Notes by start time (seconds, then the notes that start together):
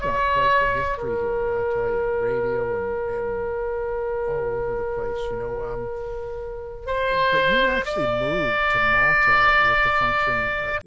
0.00 C#5
0.97 A#4
6.86 C5
7.85 D5